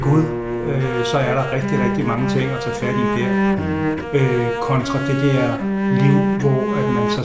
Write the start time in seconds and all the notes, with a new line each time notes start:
0.01 A#2
0.80 A#3
1.22 A3
1.38 A#3
1.61 G3
2.02 G#3
2.18 G3
2.40 A#3
2.80 G#3
3.20 G3
3.57 D#3
4.00 A#3
4.80 C#4
5.59 G3
6.42 G#3